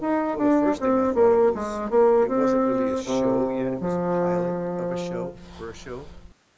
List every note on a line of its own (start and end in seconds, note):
0.00 0.37 D#4
0.37 0.75 D4
0.80 1.14 C4
1.14 1.52 A#3
1.54 1.90 G#3
1.90 2.27 A#3
2.27 3.03 C4
3.04 3.80 C3
3.80 5.32 F3